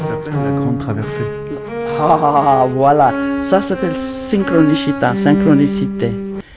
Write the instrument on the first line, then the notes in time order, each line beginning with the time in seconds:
double bass
0.00 D#3
0.33 C#3
1.01 G#3
1.68 A#3
2.35 G#3
3.03 C#4
3.71 C4
4.39 C#4
5.05 G3